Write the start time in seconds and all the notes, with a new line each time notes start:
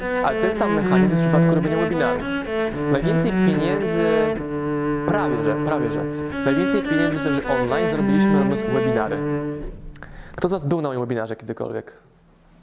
0.00 B3
0.28 A3
0.55 G#3
0.81 F#3
1.08 E3
1.66 A3
1.91 B3
2.20 C#4
2.45 A3
2.73 D3
3.01 E3
3.27 F#3
3.56 D3
3.81 A3
4.38 D3
6.32 C#4
6.85 D4
7.14 C#4
7.43 B3
7.68 A3
7.98 G3
8.50 A3
9.06 D3